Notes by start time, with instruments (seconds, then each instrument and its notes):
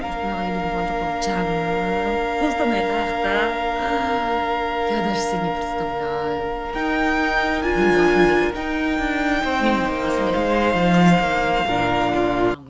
0.00 cello A#3, viola D4, violin A#4 F5
6.73 cello D#4, viola D#4, violin G5
7.62 cello D4, viola F4, violin G#5
8.54 viola D#4, cello D#4, violin G5
8.98 cello D4
9.43 cello C4, violin C5
9.88 cello A#3
10.33 cello G#3, violin F5
10.74 cello F3
11.19 cello A#3
11.66 cello A#2, viola D4, violin A#4
12.14 violin F4